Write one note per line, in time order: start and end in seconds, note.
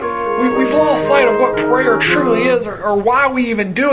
0.00 0.24 A#3
0.00 0.51 F4
0.00 1.27 A#4
0.00 1.04 C#5
0.24 0.50 G#3
0.51 0.77 G3
0.51 1.80 D#4
0.77 1.01 D#3
1.01 1.52 G#3
1.01 1.53 C5
1.27 1.78 G#4
1.53 2.04 D#3
1.53 2.04 A#4
1.79 2.06 C#4
1.79 2.04 G4
2.04 2.57 F3
2.04 2.58 C4
2.04 2.57 F4
2.04 2.55 G#4